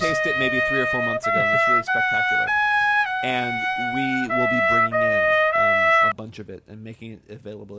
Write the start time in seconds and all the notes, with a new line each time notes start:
0.00 D#5
1.22 E5
1.86 F#5
2.46 G#5
3.05 F#5
4.29 E5
4.91 D#5
5.52 E5